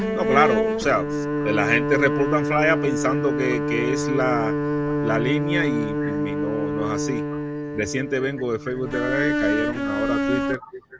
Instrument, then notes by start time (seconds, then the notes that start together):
cello
0.00 A3
0.84 D3
8.91 D4
9.76 C#4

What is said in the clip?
No, claro, o sea, la gente reporta falla pensando que, que es la, la línea y, y no, no es así. Reciente vengo de Facebook de la red, cayeron ahora a Twitter